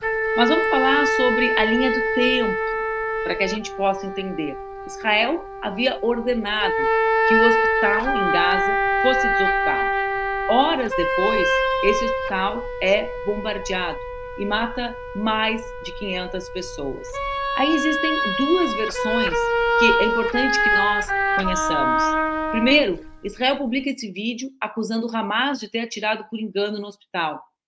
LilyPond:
\new Staff \with { instrumentName = "oboe" } { \time 4/4 \tempo 4 = 84 a'1~ | a'4 g'2.~ | g'4~ g'16 a'2 g'8.~ | g'2.~ g'16 c''8.~ |
c''4~ c''16 b'2~ b'8.~ | b'1 | cis''2~ cis''8 b'8 ais'4~ | ais'8 gis'4 g'8 dis'2 | }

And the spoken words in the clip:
Mas vamos falar sobre a linha do tempo, para que a gente possa entender. Israel havia ordenado que o hospital em Gaza fosse desocupado. Horas depois, esse hospital é bombardeado e mata mais de 500 pessoas. Aí existem duas versões que é importante que nós conheçamos. Primeiro, Israel publica esse vídeo acusando Hamas de ter atirado por engano no hospital.